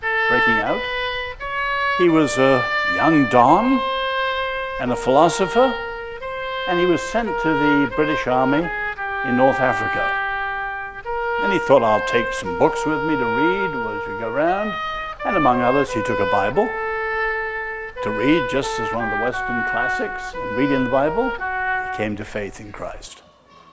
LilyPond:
\new Staff \with { instrumentName = "oboe" } { \time 4/4 \tempo 4 = 87 a'4 b'4 cis''4 d''4~ | d''4 c''2 ais'4~ | ais'4 c''4. ais'4 c''8 | ais'8 gis'8 g'2. |
ais'4 c''4 ais'2~ | ais'4 dis''4 d''8 c''8 b'4 | a'2 b'4 a'8 g'8 | fis'4. b'4 ais'8 fis'4 | }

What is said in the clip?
breaking out. He was a young Don and a philosopher and he was sent to the British Army in North Africa. And he thought, I'll take some books with me to read as we go around. And among others, he took a Bible to read just as one of the Western classics. And reading the Bible, he came to faith in Christ.